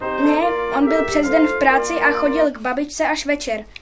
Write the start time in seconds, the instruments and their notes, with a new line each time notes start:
0.00 tuba C4, trombone D#4, horn G4, trumpet C5
0.22 horn A4
0.39 tuba A#3, trombone F4, horn A#4, trumpet D5
0.81 tuba A3, trombone G4, trumpet E5
1.05 tuba G3
1.22 tuba A3, trombone F4, horn C5, trumpet F5
1.66 tuba A#3, horn A#4, trumpet D5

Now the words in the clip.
Ne, on byl přes den v práci a chodil k babičce až večer.